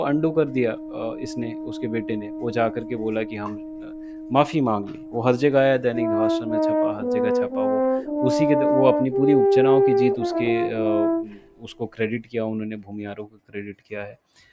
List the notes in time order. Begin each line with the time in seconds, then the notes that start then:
0.00 D#4
5.91 E4
6.43 D#4
6.99 B3
7.50 C4
8.05 D4
9.10 G4
10.18 F4
10.31 E4
10.45 F4
10.73 E4